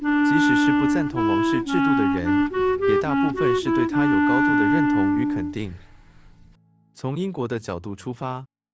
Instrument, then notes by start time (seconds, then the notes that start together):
clarinet
0.00 D4
1.12 E4
1.64 C#4
2.21 D4
2.50 F#4
2.78 G4
3.04 C#4
3.33 F#4
3.62 E4
3.89 D4